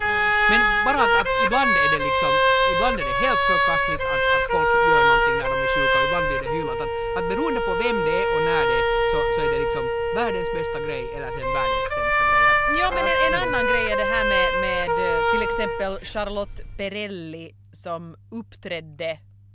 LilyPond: \new Staff \with { instrumentName = "oboe" } { \time 4/4 \tempo 4 = 121 gis'2 ais'8 c''8 cis''4 | c''2 cis''2 | c''4 ais'2 c''4~ | c''4 ais'2.~ |
ais'1~ | ais'2. c''4 | d''2 c''4 b'4 | c''2 ais'2 | }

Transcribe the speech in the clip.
Nej. men bara att, att ibland är det liksom, ibland är det helt förkastligt att, att folk gör någonting när de är sjuka och ibland blir det hyllat. Att, att beroende på vem det är och när det är så, så är det liksom världens bästa grej eller sen världens sämsta grej. Att, Ja men att, en, en annan grej är det här med, med eh, till exempel Charlotte Perrelli som uppträdde,